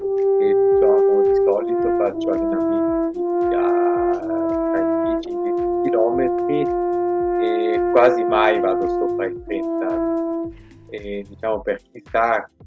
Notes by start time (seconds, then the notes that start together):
0.00 G4
1.57 F4
2.12 E4
3.14 F4
4.18 E4
5.24 F4
9.47 E4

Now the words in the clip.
che diciamo, di solito faccio allenamenti a, tra i 10 e i 20 km e quasi mai vado sopra i 30. E, diciamo, per chi sa